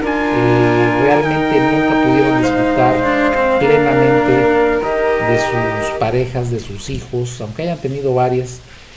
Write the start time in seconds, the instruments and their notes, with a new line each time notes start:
0.00 bassoon D4, cello F4, flute A#4, trumpet G#5
1.21 bassoon D#4, cello D#4, trumpet G5
2.42 bassoon G#3, flute C5, trumpet F5
3.03 cello D4
3.34 cello C4
3.60 bassoon A#3, cello D4, flute A#4
4.83 bassoon D#3, cello G4, trumpet D#5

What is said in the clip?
eh, realmente nunca pudieron disfrutar plenamente de sus parejas, de sus hijos, aunque hayan tenido varias.